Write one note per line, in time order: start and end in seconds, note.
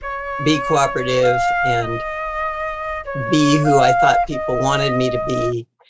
0.01 1.22 C#5
1.22 1.82 F5
1.82 3.04 D#5
3.04 3.64 C#5
3.64 4.26 F5
4.30 5.52 D#5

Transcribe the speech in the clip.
be cooperative and be who I thought people wanted me to be.